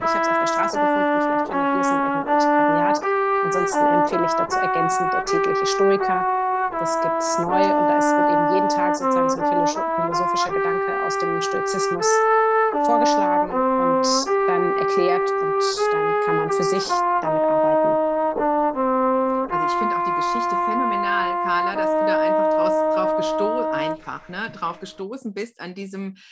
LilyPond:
\new Staff \with { instrumentName = "trombone" } { \time 4/4 \tempo 4 = 80 e'4 d'4 cis'4 d'4 | g'4 d'8 e'8 fis'4 g'4 | fis'4 e'4 d'2 | c'8 d'8 e'8 f'8 g'2 |
a'4 d'4 c'4 g'4~ | g'4 gis'4 g'8 f'8 dis'4~ | dis'8 d'8 c'4 f'2~ | f'4 dis'2. | }